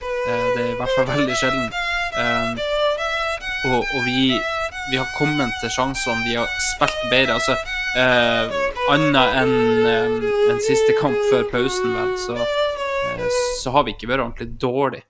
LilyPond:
\new Staff \with { instrumentName = "violin" } { \time 4/4 \tempo 4 = 141 b'2 c''8 d''8 e''4 | f''4 e''4 d''4 e''4 | fis''4 g''4 e''4 fis''4~ | fis''2 g''4 fis''4 |
dis''4 e''4 fis''4 dis''4 | cis''8 b'8 cis''8 b'8 a'2 | gis'4 a'4 gis'4 fis'4~ | fis'4 d''4 cis''4 b'4 | }